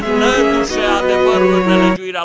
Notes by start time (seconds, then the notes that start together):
0.00 G#3 B3 G#4 E5
0.34 A#3 C#4
0.67 B3 D#4 F#4 D#5
0.85 E4
0.99 F#4 B4
1.32 F#3 C#5
1.64 E4 A#4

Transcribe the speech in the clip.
nădușe adevărul în nelegiuirea